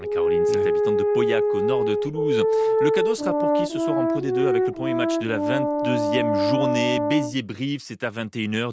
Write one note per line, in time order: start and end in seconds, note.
0.00 2.11 G#4
2.14 3.18 A4
3.18 3.68 D4
3.68 4.20 E4
4.20 4.72 F#4
4.73 5.25 E4
5.26 7.36 D4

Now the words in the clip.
Caroline, cette habitante de Pauillac, au nord de Toulouse. Le cadeau sera pour qui ce soir en Pro D2 avec le premier match de la 22e journée? Béziers-Brive, c'est à 21h.